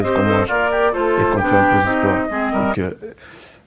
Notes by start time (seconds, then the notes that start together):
0.00 C4 G4 C5 D#5
0.24 A4
0.47 A#3 F4 A#4 D5
0.71 G4
0.92 A3 F4 A4 C5
1.35 B3 D4 G4 G5
1.83 C4 D#4 D#5
2.29 G#3 C4 G#4
2.52 G3 A#4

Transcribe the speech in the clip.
et ce qu'on mange, et qu'on fait un peu de sport, et que